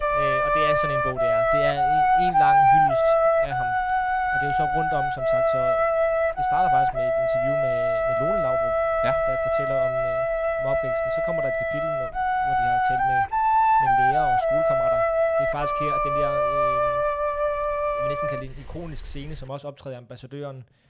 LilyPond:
\new Staff \with { instrumentName = "flute" } { \time 4/4 \tempo 4 = 104 d''2 e''4 fis''4 | g''4 e''4 fis''2~ | fis''4 e''2 fis''4 | e''1~ |
e''1~ | e''4 fis''4. g''8 a''4 | g''8 fis''8 e''2 d''4~ | d''1 | }